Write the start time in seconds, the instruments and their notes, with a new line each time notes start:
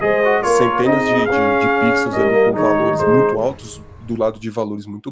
0.00 tuba G#3, trombone G#4, horn C5, trumpet D#5
0.24 trombone F#4
0.42 tuba A#3, trombone F4, horn A#4, trumpet C#5
0.84 tuba C4, trombone D#4, horn G#4, trumpet D#5
1.25 tuba C#4, trombone C#4, trumpet F5
2.12 tuba G3, horn A#4, trumpet D#5
2.32 trombone A#3
2.52 tuba D#3, trombone D#4, horn G#4, trumpet C#5
2.76 horn G4
2.96 tuba G#3, horn G#4, trumpet C5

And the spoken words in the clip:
centenas de, de, de, pixels ali com valores muito altos do lado de valores muito